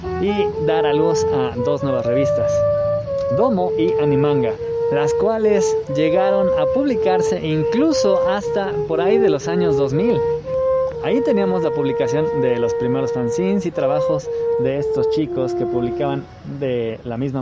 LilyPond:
\new Staff \with { instrumentName = "horn" } { \time 4/4 \tempo 4 = 118 fis'8 gis'8 a'2 b'8 cis''8 | d''2 cis''4 a'4~ | a'4 ais'4. a'4 c''8~ | c''4. a'4 ais'4 c''8~ |
c''8 ais'8 gis'8 g'4 gis'4 ais'8~ | ais'8 c''4 ais'2~ ais'8~ | ais'2. c''4 | ais'4 a'4 f'2 | }